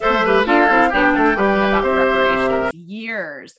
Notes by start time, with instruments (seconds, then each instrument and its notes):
0.00 bassoon A3, clarinet A4, oboe C5, flute E5
0.25 clarinet G4, oboe B4
0.45 bassoon D4, clarinet F4, oboe A4, flute F5
0.69 bassoon C4, clarinet E4
0.89 bassoon B3, clarinet D4, oboe G4, flute G5
1.15 bassoon A3, oboe A4
1.36 bassoon G3, clarinet G4, oboe B4
1.82 bassoon C4, oboe C5, flute E5
2.26 bassoon C3
2.50 oboe A#4